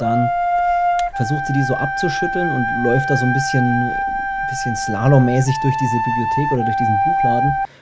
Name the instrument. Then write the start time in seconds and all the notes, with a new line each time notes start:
flute
0.00 F5
1.12 G5
5.46 A5
6.57 G5